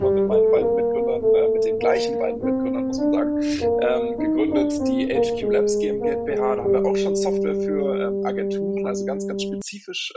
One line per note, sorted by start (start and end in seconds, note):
0.00 0.29 G3
0.29 0.59 A3
0.61 1.21 A#3
1.21 1.80 A3
1.80 2.40 A#3
2.42 2.98 C4
2.98 3.58 D4
3.61 4.18 A#3
4.18 4.48 D#4
4.51 4.79 D4
4.79 5.09 C4
5.13 5.41 A#3
5.41 6.01 G#3
6.01 6.28 A#3
6.28 6.58 G#3
6.63 9.62 G3